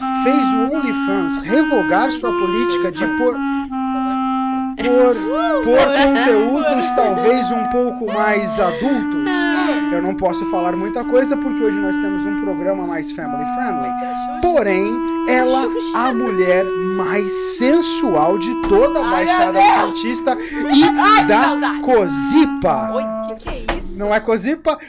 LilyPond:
\new Staff \with { instrumentName = "clarinet" } { \time 4/4 \tempo 4 = 82 c'4 cis'4 dis'4 f'4 | dis'8 cis'8 c'4. cis'8 dis'4 | cis'4 b2 a4 | d'2 e'4 d'4~ |
d'2 b2 | e'2 fis'2 | e'1 | d'2 cis'4 a4 | }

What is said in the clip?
fez o OnlyFans revogar sua política de OnlyFans. Pra- por, por conteúdos talvez um pouco mais adultos. Eu não posso falar muita coisa porque hoje nós temos um programa mais family friendly. É? Porém, ela, a mulher mais sensual de toda a Ai, Baixada! Santista e da saudade! Cozipa. Oi, Que que é isso? Não é Cozipa?